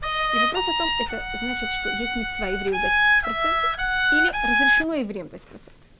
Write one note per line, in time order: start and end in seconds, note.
0.02 0.54 D#5
0.54 1.08 A#5
1.09 2.71 F#5
2.72 3.23 G#5
3.23 3.77 E5
3.77 4.31 F#5
4.32 4.84 G#5